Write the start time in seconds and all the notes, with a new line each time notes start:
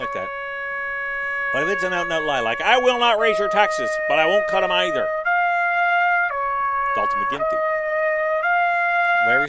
0.00 C#5
3.18 D#5
5.24 F5
6.30 C#5
7.39 D#5
8.42 F5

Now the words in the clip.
like that, but if it's an out and out lie, like I will not raise your taxes, but I won't cut them either. Dalton McGuinty. Very